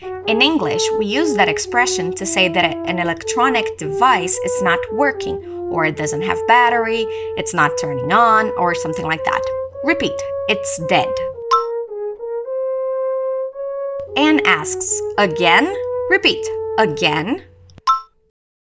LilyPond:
\new Staff \with { instrumentName = "horn" } { \time 4/4 \tempo 4 = 111 fis'8 gis'8 a'4 gis'4 fis'4 | e'2 a'4 g'8 fis'8 | b'4 a'8 g'8 f'4 a'4~ | a'2 b'2~ |
b'4 c''4 cis''2 | c''4 ais'4 gis'8 ais'8 c''4~ | c''4 cis''4 gis'4 fis'8 gis'8 | ais'4 b'4 a'2 | }